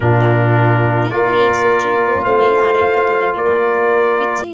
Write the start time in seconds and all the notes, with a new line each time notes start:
0.00 A#2 D4 F4 A#4
1.10 A#3 F4 A#4 D5
2.23 A3 C5 F5
3.34 A#3 A#4 D5